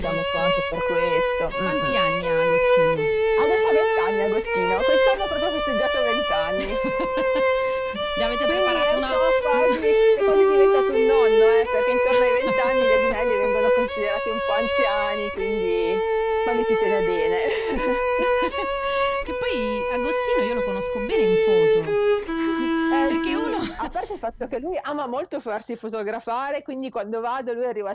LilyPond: \new Staff \with { instrumentName = "violin" } { \time 4/4 \tempo 4 = 81 cis''4 b'4 cis''4 b'4 | a'2 ais'8 c''8 d''4~ | d''4 c''4.~ c''16 d''4~ d''16~ | d''16 c''8 b'8 a'8 g'4 a'4 b'16~ |
b'8. c''4 b'4 cis''4~ cis''16~ | cis''8. a'2.~ a'16 | b'4 cis''4 b'2~ | b'8 a'4 gis'8 e'2 | }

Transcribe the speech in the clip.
siamo qua anche per questo. Quanti mm-hmm. anni ha Agostino? Adesso ha 20 anni Agostino, quest'anno ha proprio festeggiato 20 anni. Gli avete Quindi preparato è una... Quasi, è quasi diventato un nonno, eh, perché intorno ai 20 anni gli asinelli vengono considerati un po' anziani, quindi ma lui si tiene bene. che poi Agostino io lo conosco bene in foto. Eh, Perché sì, uno... a parte il fatto che lui ama molto farsi fotografare, quindi quando vado lui arriva